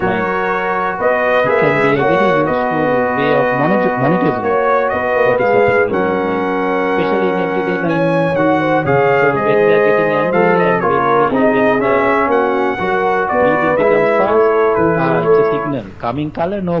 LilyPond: <<
  \new Staff \with { instrumentName = "trumpet" } { \time 4/4 \tempo 4 = 122 cis''2 dis''4 e''4 | fis''4 dis''2.~ | dis''4 cis''4 dis''4 f''4 | fis''1 |
gis''4 fis''4 f''4 dis''4~ | dis''4 f''8 dis''8 cis''4 dis''4 | e''4 fis''2 d''4 | e''4 cis''4 b'4 cis''4 | }
  \new Staff \with { instrumentName = "horn" } { \time 4/4 ais'2 b'2 | cis''4 b'2.~ | b'4 cis''4 b'2 | ais'1 |
cis''4. c''8 cis''4 c''4~ | c''2 ais'4 gis'4~ | gis'4 fis'4 ais'4 b'4~ | b'4 a'4. gis'8 a'4 | }
  \new Staff \with { instrumentName = "trombone" } { \time 4/4 fis'2. gis'4 | fis'1~ | fis'2. gis'4 | cis'1~ |
cis'4 fis'4 gis'2~ | gis'4 a'4 f'4 dis'4 | cis'2 fis'2 | e'1 | }
  \new Staff \with { instrumentName = "tuba" } { \time 4/4 fis2 b4 ais8 gis8 | ais4 b2.~ | b4 ais4 b8 ais8 gis4 | fis1 |
e4 dis4 cis4 gis4~ | gis4 f4 ais4 c'4 | cis'4 ais4 fis4 b4 | gis4 a4 e4 a4 | }
>>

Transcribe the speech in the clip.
mind. It can be a very useful way of monitor monitoring what is happening in our mind especially in everyday life. So when we are getting angry and when we, when the breathing becomes fast, ah, it's a signal. Coming color, no